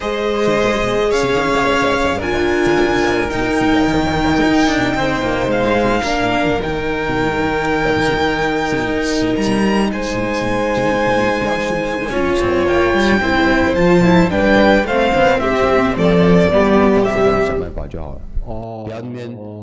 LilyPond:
<<
  \new Staff \with { instrumentName = "violin" } { \time 4/4 \tempo 4 = 109 dis''2 f''2 | gis''2 g''2~ | g''2 f''2 | g''1~ |
g''4 ais''4 gis''2~ | gis''2. g''4~ | g''4 a''4 g''4 f''4 | e''4 d''2 e''4 | }
  \new Staff \with { instrumentName = "violin" } { \time 4/4 c''2 cis''2 | ais'1~ | ais'4 c''2 ais'4~ | ais'1~ |
ais'2 c''2~ | c''2 cis''2 | c''2 b'4 c''4 | g'4 a'4 g'2 | }
  \new Staff \with { instrumentName = "viola" } { \time 4/4 gis'1 | f'2 dis'2~ | dis'2. d'4 | dis'1~ |
dis'1~ | dis'2 f'2 | e'4 f'8 e'8 d'4 c'4~ | c'2 b4 g4 | }
  \new Staff \with { instrumentName = "cello" } { \time 4/4 gis2 cis'2 | d'2 dis'4 dis4 | dis'8 d'8 c'8 ais8 gis4 ais4 | dis1 |
dis'4 g4 gis2~ | gis2 cis'8 c'8 ais8 g8 | c'4 f4 g4 a8 b8 | c'4 f4 g4 c4 | }
>>